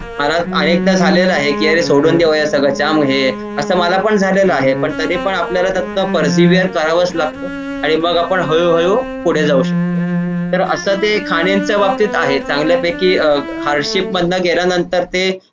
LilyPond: \new Staff \with { instrumentName = "cello" } { \time 4/4 \tempo 4 = 135 ais4 fis2 gis4 | cis4 gis2.~ | gis2 cis4 cis'8 c'8 | ais4 gis8 g8 f4 ais4 |
c'8 cis'4. c'2~ | c'4 f2. | f'8 e'8 d'4. c'8 b4 | c'4 d'4 e'4 a4 | }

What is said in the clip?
मला अनेकदा झालेलं आहे की अरे सोडून देऊया सगळं जाम हे. असं मला पण झालेलं आहे पण तरी पण आपल्याला त्यातनं परसिव्हिअर करावंच लागतं आणि मग आपण हळूहळू पुढे जाऊ शकतो. तर असं ते खाण्यांच्या बाबतीत आहे. चांगल्यापैकी हार्डशिप मधनं गेल्यानंतर ते